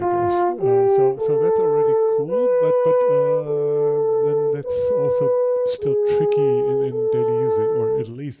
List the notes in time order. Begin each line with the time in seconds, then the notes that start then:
0.00 F4
0.58 G4
1.17 A4
2.28 B4
3.46 A4
4.64 B4
5.78 G#4
6.90 A4